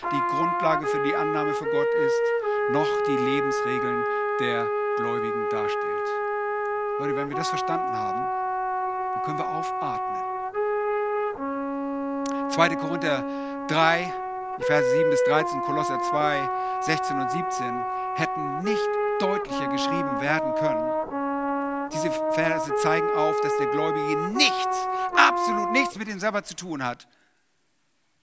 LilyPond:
\new Staff \with { instrumentName = "trombone" } { \time 4/4 \tempo 4 = 74 f'4 gis'4 ais'4 gis'4~ | gis'1~ | gis'4 fis'2.~ | fis'4 gis'4 cis'2~ |
cis'4 fis'4 b'4 f'4 | fis'2. gis'4 | cis'4 dis'4 cis'4 dis'4 | gis'2 fis'4 f'4 | }